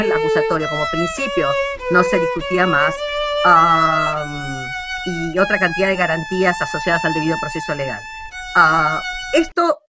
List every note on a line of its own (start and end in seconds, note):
0.00 0.58 A4
0.59 1.17 E5
1.17 1.77 C#5
1.79 2.38 B4
2.40 2.97 C#5
2.97 3.55 D5
3.55 4.14 E5
4.16 5.35 F#5
5.35 5.93 G#5
5.93 8.31 A5
8.31 9.50 F#5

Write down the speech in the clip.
el acusatorio como principio, no se discutía más, y otra cantidad de garantías asociadas al debido proceso legal. Ah, esto